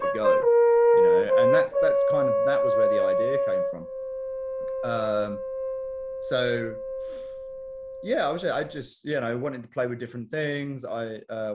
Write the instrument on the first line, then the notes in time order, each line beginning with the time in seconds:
horn
0.00 C#5
0.22 C5
0.42 A#4
1.28 C5
1.72 C#5
3.77 C5